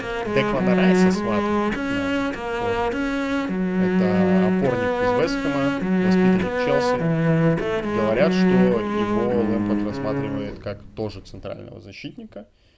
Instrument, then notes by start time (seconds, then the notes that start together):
cello
0.00 A#3
0.25 G#3
0.59 F#3
1.14 G#3
1.75 C#4
2.34 A#3
2.92 C#4
3.48 F#3
4.65 B3
5.23 C#4
5.81 F#3
6.42 B3
6.99 E3
7.60 A3
7.83 G#3
8.19 F#3
8.72 G#3
9.32 G#2
9.89 C#3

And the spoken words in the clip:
Деклана Райса сват к нам тоже. Это опорник из Вестхэма, воспитанник Челси. И говорят, что его Лэмпорт рассматривает как тоже центрального защитника.